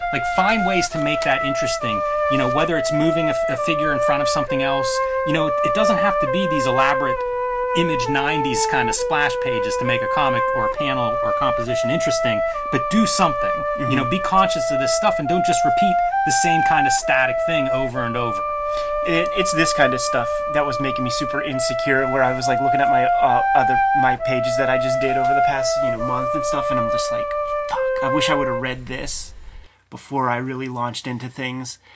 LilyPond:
\new Staff \with { instrumentName = "flute" } { \time 4/4 \tempo 4 = 67 f''4 e''4 d''4 e''4 | d''4 c''4 d''4 c''4 | b'4 a'4 b'4 c''4 | d''4 e''4 d''2 |
e''4 f''4 g''4 e''4 | d''1 | e''4 f''4 g''4 e''4 | f''8 e''8 d''2 c''4 | }